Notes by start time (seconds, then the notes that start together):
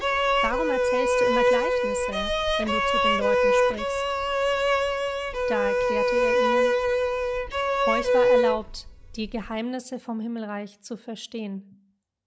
0.00 C#5
0.51 B4
2.11 D#5
2.67 C#5
3.20 B4
3.77 C#5
5.33 B4
7.51 C#5
8.04 B4